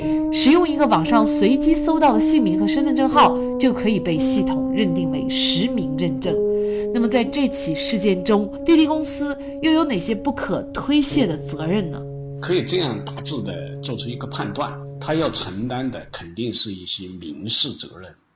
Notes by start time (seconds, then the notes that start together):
0.00 D#4
1.04 D4
2.07 D#4
3.12 B3
4.15 C4
6.24 G#3
7.23 C#4
11.10 C#3